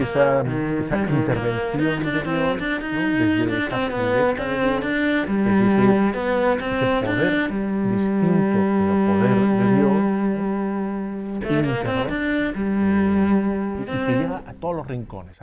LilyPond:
\new Staff \with { instrumentName = "cello" } { \time 4/4 \tempo 4 = 134 ais4 dis4 g8 dis8 ais4 | dis'8 d'8 c'8. d'8 dis'4. d'16~ | d'16 c'8 b4 c'4 d'4 g16~ | g4.~ g16 b4 c'4 d'16~ |
d'8. g2.~ g16~ | g1~ | g4. a8 ais8 c'8 d'4 | g2. c'4 | }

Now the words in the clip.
esa, esa, intervención de Dios, ¿no? Desde esa pureza de Dios, desde ese, ese poder distinto, pero poder de Dios, íntegro, eh, y, que llega a todos los rincones,